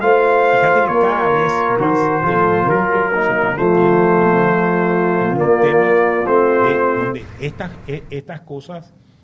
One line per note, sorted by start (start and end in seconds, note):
0.00 0.87 A3
0.00 1.78 F4
0.00 0.89 C5
0.00 0.87 F5
0.87 1.76 A#3
0.87 2.23 A#4
0.87 1.77 C#5
1.76 2.21 D#3
1.76 2.22 F#4
1.76 2.69 C5
2.22 2.67 F3
2.22 3.12 F4
2.22 2.65 A4
2.65 3.57 F#3
2.65 3.09 A#4
2.65 3.57 A#4
3.13 3.57 A#3
3.13 3.56 D#4
3.56 5.35 F3
3.56 5.35 A3
3.56 7.15 F4
3.56 5.36 C5
5.35 6.24 A#3
5.35 6.25 A#3
5.35 6.26 D5
6.26 7.16 A3
6.26 7.17 C4
6.26 7.16 C5